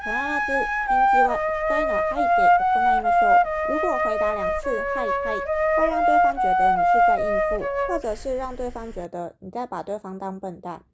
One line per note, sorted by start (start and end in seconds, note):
0.00 0.86 G#5
0.87 1.28 G5
1.28 2.14 D#5
2.15 2.58 F5
2.58 3.01 F#5
3.03 3.43 F5
3.43 4.61 D#5
4.62 5.46 C#5
5.46 5.89 D#5
5.90 6.33 F5
6.35 6.76 F#5
6.76 7.16 F5
7.16 7.59 D#5
7.60 8.03 C#5